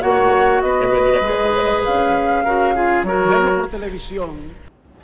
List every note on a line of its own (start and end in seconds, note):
0.00 0.62 A#3
0.00 1.21 F#4
0.00 0.61 C#5
0.00 0.60 F#5
0.60 1.21 B3
0.60 2.44 B4
0.60 1.82 D#5
1.21 1.81 G#3
1.21 2.44 G#4
1.84 2.45 C#4
1.84 3.04 F5
2.44 3.03 C#3
2.44 2.75 F#4
2.44 2.74 A#4
2.75 3.05 F4
2.75 3.05 G#4
3.03 3.63 F#3
3.03 3.67 F#4
3.03 3.68 A#4
3.03 3.65 C#5